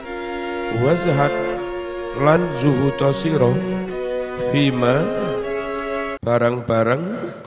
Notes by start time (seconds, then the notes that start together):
0.00 C#4 F4 A#4 F5
0.81 A3 C5
1.56 A#3 A#4 C#5
3.11 F#3 F#4
3.89 B3 B4 D#5
4.63 C4 G#4 D#5
5.42 C#4 C#5 E5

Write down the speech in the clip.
Wazhat lan zuhuta sira fima barang-barang